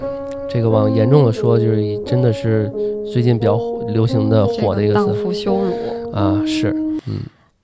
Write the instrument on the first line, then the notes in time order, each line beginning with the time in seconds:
tuba
0.00 C#4
0.69 C4
1.35 G#3
2.05 C#4
2.72 G#3
3.40 A#3
4.08 C4
4.42 A#3
4.77 G#3
5.46 A#3
6.15 D#4